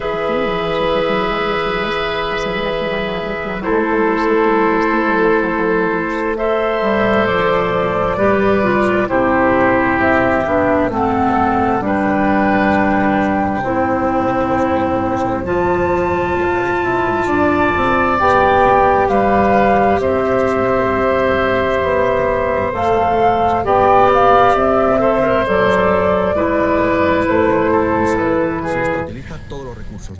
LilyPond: <<
  \new Staff \with { instrumentName = "flute" } { \time 4/4 \tempo 4 = 66 e''1 | c''2. e''4 | d''2 c''4 e''4 | fis''4 g''2.~ |
g''4 a''2. | g''4 f''4 e''2~ | e''4 f''4 g''8 f''8 e''4 | d''2 c''4 b'4 | }
  \new Staff \with { instrumentName = "oboe" } { \time 4/4 b'1 | a'2. c''4~ | c''4 b'4 g'2 | a'4 b'2 c''4~ |
c''2. d''4~ | d''4 b'4 c''2~ | c''2 d''4. c''8~ | c''4 b'4. a'4 gis'8 | }
  \new Staff \with { instrumentName = "clarinet" } { \time 4/4 gis'1 | e'2. a'4~ | a'4 g'8 f'8 e'4. d'8 | c'4 d'2 e'4~ |
e'4 f'2. | g'1~ | g'4 a'4 g'4. a'16 ais'16 | a'4 e'2. | }
  \new Staff \with { instrumentName = "bassoon" } { \time 4/4 e1 | a2.~ a8 g8 | f4 g4 c4 c'8 b8 | a4 g2 c'4~ |
c'4 f4 f'8 e'8 d'8 c'8 | b4 g4 c'2 | b4 a4 b4 c'4 | fis4 gis4 a4 e4 | }
>>